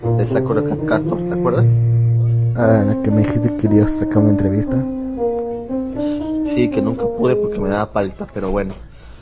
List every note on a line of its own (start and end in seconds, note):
0.02 0.28 A#2
0.28 0.50 C3
0.50 0.76 D3
0.78 1.03 D#3
1.05 1.54 F3
1.54 2.57 A#2
2.61 3.09 C4
3.09 3.61 D4
3.65 4.15 D#4
4.15 4.67 D4
4.67 5.17 C4
5.17 5.68 A#3
5.68 5.94 C4
5.95 6.20 D4
6.20 6.45 D#4
6.45 6.71 D4
6.71 6.97 C4
6.97 7.23 A#3
7.23 7.75 G#3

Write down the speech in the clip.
de Sakura Cartor, ¿te acuerdas? Ah, la que me dijiste que querías sacar una entrevista. Sí, que nunca pude porque me daba palta, pero bueno.